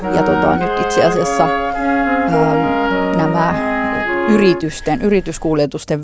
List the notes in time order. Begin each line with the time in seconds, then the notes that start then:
0.00 F#3 D#4 A#4 F#5
0.58 G#3 G#4 C5
1.16 C#3 C#5 F5
1.72 C#4 G#4
2.05 C4
2.30 A#3 A#4
2.60 G#3
2.88 F#3 D#5
3.49 G#3 C4 G#4
4.04 C#3 F4 C#5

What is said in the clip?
Ja tota, nyt itse asiassa äm, nämä yritysten, yrityskuljetusten